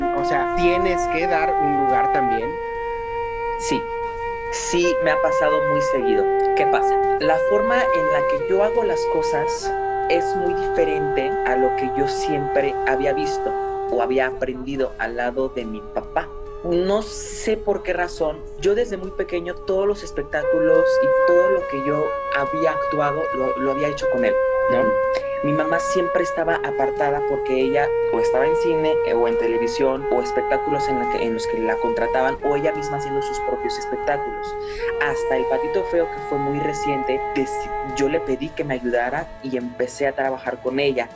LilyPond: \new Staff \with { instrumentName = "flute" } { \time 4/4 \tempo 4 = 50 f'4 g'4 ais'2 | c''4 g'4 c''4 ais'4 | g'1 | gis'1~ |
gis'4 c''4 cis''2 | c''4 cis''4 gis'4 ais'4~ | ais'4 gis'4 ais'4 gis'4~ | gis'4 ais'4 gis'2 | }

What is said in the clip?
O sea, tienes que dar un lugar también? Sí, sí me ha pasado muy seguido. ¿Qué pasa? La forma en la que yo hago las cosas es muy diferente a lo que yo siempre había visto o había aprendido al lado de mi papá. No sé por qué razón, yo desde muy pequeño todos los espectáculos y todo lo que yo había actuado lo, lo había hecho con él, ¿no? Mi mamá siempre estaba apartada porque ella o estaba en cine eh, o en televisión o espectáculos en, en los que la contrataban o ella misma haciendo sus propios espectáculos. Hasta el patito feo que fue muy reciente, yo le pedí que me ayudara y empecé a trabajar con ella.